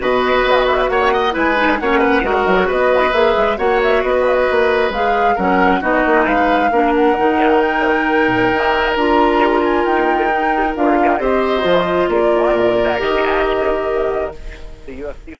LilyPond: <<
  \new Staff \with { instrumentName = "flute" } { \time 4/4 \tempo 4 = 134 dis''4. e''8 fis''4 gis''4 | fis''2 dis''4 e''4 | fis''8 e''8 dis''2 f''4 | fis''4 dis''4 f''4. fis''8~ |
fis''4 g''2. | ais''4. gis''8 g''2 | f''4 dis''2 d''4~ | d''4 dis''2. | }
  \new Staff \with { instrumentName = "oboe" } { \time 4/4 b'2 cis''8 dis''8 b'4 | cis''8 b'8 ais'4 b'2 | cis''4 b'2. | ais'4 fis'4 b'4 ais'4~ |
ais'1~ | ais'1~ | ais'4 c''2 ais'4~ | ais'1 | }
  \new Staff \with { instrumentName = "clarinet" } { \time 4/4 fis'2. e'8 dis'8 | cis'4 fis'2 gis'4 | fis'2. gis'4 | cis'4 dis'2 d'4 |
dis'1 | f'2. dis'4 | f'4 g'4 f'2~ | f'4 g'2. | }
  \new Staff \with { instrumentName = "bassoon" } { \time 4/4 b,4 b4 ais4 gis4 | ais4 gis8 fis8 b4 ais8 gis8 | ais4 b4 ais4 gis4 | fis4 b8 ais8 gis4 ais4 |
dis2. dis'4 | d'2 dis'2 | d'4 c'4 f4 ais4 | ais,4 dis2. | }
>>